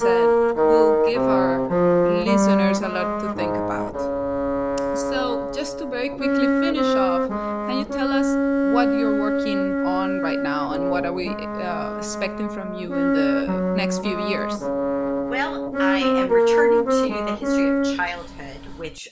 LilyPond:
\new Staff \with { instrumentName = "bassoon" } { \time 4/4 \tempo 4 = 107 ais4 dis4 c4 f4 | g4 gis4 gis,4 cis4~ | cis2. cis'4 | c'4 gis4 cis'2~ |
cis'2. cis4 | gis2. cis'4 | fis4 gis4 cis2 | cis'8 c'8 ais4 c'8 gis8 cis'4 | }